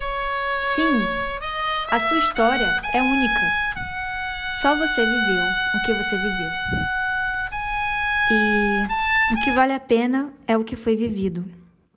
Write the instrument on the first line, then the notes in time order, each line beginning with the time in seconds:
oboe
0.00 C#5
1.41 D#5
1.87 E5
2.34 F#5
2.82 G#5
3.75 F#5
7.51 G#5
8.88 A5
9.35 G#5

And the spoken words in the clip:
Sim, a sua história é única. Só você viveu o que você viveu. E o que vale a pena é o que foi vivido.